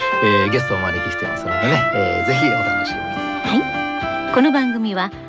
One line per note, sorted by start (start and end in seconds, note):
0.00 0.46 C5
0.46 1.42 D5
1.46 1.92 E5
1.92 2.86 F5
2.86 4.78 G5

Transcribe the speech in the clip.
えーゲストをお招きしてますのでね、えーぜひお楽しみに。はい。この番組は